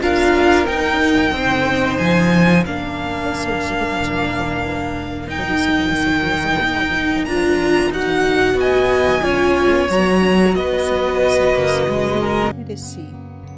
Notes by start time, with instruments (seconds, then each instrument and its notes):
0.00 cello D4, viola F4, violin A#4 F5
0.66 viola D#4, cello D#4, violin G5
1.31 cello C4, violin C5
1.97 cello F3, violin G#5
2.65 cello A#3, viola D4, violin A#4 F5
5.27 cello D#4, viola D#4, violin G5
5.90 cello D#3
6.62 cello D#4
7.24 cello D4, viola F4, violin A#5
7.90 cello D#4, viola F#4, violin F#5
8.54 cello B3
8.60 violin D#5 G#5
9.21 cello C#4, viola F4, violin C#5
9.89 cello F#3, viola F#4, violin A#5
10.55 cello B3, violin B4 D#5
11.53 cello A#3
11.88 cello G#3
12.20 violin A#4